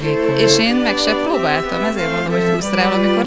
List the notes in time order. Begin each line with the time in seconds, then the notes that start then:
0.00 A3 E4 A4 C5
0.65 B3 D4 G4 D5
1.31 C4 E5
1.64 B3
1.93 A3 C5 F5
2.27 F3 A4 E5
2.61 G3 G4 B4 D5
2.93 F4